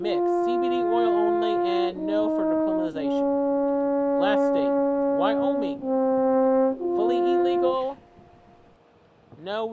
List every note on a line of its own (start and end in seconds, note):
0.00 1.94 F4
1.95 2.92 D#4
2.92 5.80 C#4
5.80 6.77 C4
6.79 7.76 F4